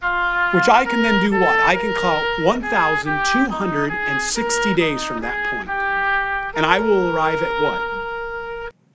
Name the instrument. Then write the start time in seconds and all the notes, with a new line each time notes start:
oboe
0.01 F4
0.84 A#4
1.31 A4
1.72 A#4
2.62 G#4
3.05 G4
3.49 D#4
3.88 G#4
4.34 A#4
4.78 D#4
5.21 G#4
5.66 G4
6.53 A#4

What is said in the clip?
Which I can then do what? I can count 1,260 days from that point. And I will arrive at what?